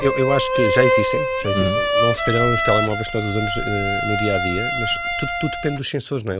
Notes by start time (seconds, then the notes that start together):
0.00 C5
1.44 D5
2.17 E5
2.89 F5